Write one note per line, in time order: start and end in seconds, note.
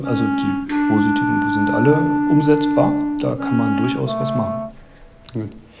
0.00 0.66 C#4
0.66 3.34 D4
3.34 4.02 C#4
4.03 4.70 A3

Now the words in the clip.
also die positiven sind alle umsetzbar. Da kann man durchaus was machen. Gut.